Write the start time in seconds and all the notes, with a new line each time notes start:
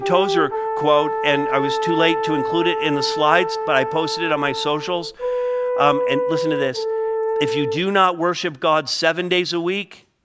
0.00 G4
0.50 A4
5.19 B4
6.73 A4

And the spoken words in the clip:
Tozer quote, and I was too late to include it in the slides, but I posted it on my socials. Um, and listen to this if you do not worship God seven days a week,